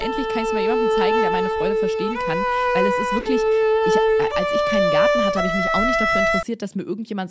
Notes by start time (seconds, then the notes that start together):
0.00 A4
2.14 B4
3.25 A4
4.31 D5
5.36 E5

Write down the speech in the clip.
Endlich kann ich es mal jemandem zeigen, der meine Freude verstehen kann, weil es ist wirklich ich, als ich keinen Garten hatte, habe ich mich auch nicht dafür interessiert, dass mir irgendjemand